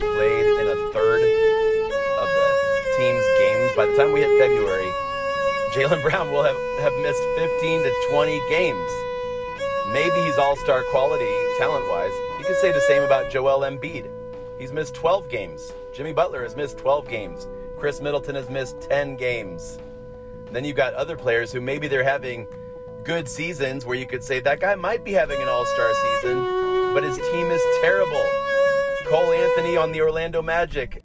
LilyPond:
\new Staff \with { instrumentName = "violin" } { \time 4/4 \tempo 4 = 64 gis'4 a'4 cis''4 c''4 | gis'4 cis''4. b'4.~ | b'2~ b'16 cis''4 b'8.~ | b'4~ b'16 cis''4 b'4.~ b'16~ |
b'1~ | b'1~ | b'2. cis''4 | fis'4 b'4 cis''4 b'4 | }